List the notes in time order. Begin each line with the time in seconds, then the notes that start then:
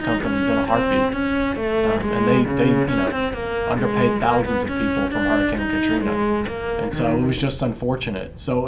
0.00 D#4
0.23 C#4
0.68 C4
1.12 C#4
1.55 A3
2.01 G#3
2.45 C#3
2.88 C#4
3.11 C4
3.33 A#3
3.77 G#3
4.22 A#3
4.45 B3
4.67 C#4
5.11 D4
5.57 D#4
6.01 G#3
6.47 A#3
6.92 D#3